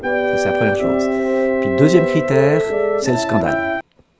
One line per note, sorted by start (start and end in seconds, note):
0.00 0.78 B3
0.00 2.28 G4
0.00 1.15 D5
0.00 0.78 G5
0.78 1.92 C4
0.78 3.04 E5
1.15 2.67 C5
1.92 2.28 B3
2.28 2.66 A3
2.28 3.07 A4
2.68 3.01 G#3
2.68 3.06 D5
3.01 3.77 C#4
3.01 3.81 E4
3.01 3.81 E5
3.01 3.42 A5
3.45 3.81 G5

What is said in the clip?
Ça, c'est la première chose. Puis deuxième critère, c'est le scandale.